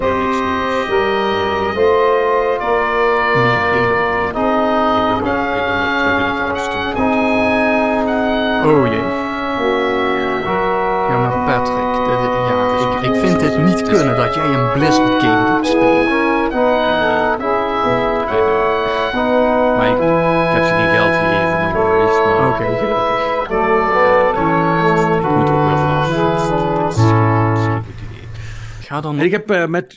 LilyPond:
<<
  \new Staff \with { instrumentName = "oboe" } { \time 4/4 \tempo 4 = 69 dis''2. d''4~ | d''4 dis''4 f''4. fis''8 | gis''4~ gis''16 fis''8. e''2~ | e''4 dis''2. |
e''4 fis''4 gis''4 fis''4 | e''4 fis''2 gis''4~ | gis''4 cis''4 e''4 d''4 | cis''4 b'2 a'4 | }
  \new Staff \with { instrumentName = "saxophone" } { \time 4/4 c''4 ais'4 c''4 ais'4~ | ais'4 gis'2.~ | gis'2. fis'4 | ais'4 b'2 dis''4~ |
dis''8 cis''8 b'8 a'8 gis'8 ais'8 b'8 a'8 | gis'4 cis''4 b'2~ | b'4 a'4 b'4 a'4~ | a'2 gis'4 e'4 | }
  \new Staff \with { instrumentName = "trombone" } { \time 4/4 g'2 f'2~ | f'4 dis'4 cis'2 | dis'2 cis'2 | fis'2. gis'4~ |
gis'4 fis'4 b8 cis'8 dis'4 | e'2 dis'4 e'4~ | e'2. a8 b8 | cis'8 a8 fis'4 e'8 d'8 cis'4 | }
  \new Staff \with { instrumentName = "tuba" } { \time 4/4 c'4 g4 a4 ais4~ | ais4 c'4 cis'2 | c'2 cis'4 ais4 | fis4 b2 c'4 |
cis'4 dis'4 e'4 b4 | cis'8 b8 a4 b4 e4~ | e4 a4 gis4 fis4 | e4 d4 e4 a,4 | }
>>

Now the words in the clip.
Ja, niks nieuws. Meer Halo. Meer Halo. mm, Ik ben, weer, ik ben weer terug in het Hearthstone gat gevallen. Oh jee. Ja, Ja, maar Patrick, de- de- ja, is ik, ik vind het niet is- kunnen dat jij een Blizzard game doet spelen. ja. I know. Maar ik, ik heb ze geen geld gegeven, no worries. Maar Oké, gelukkig. eh, ik moet er ook weer vanaf. Het, het, het is geen goed, geen goed idee. Ga dan, En ik heb eh, met...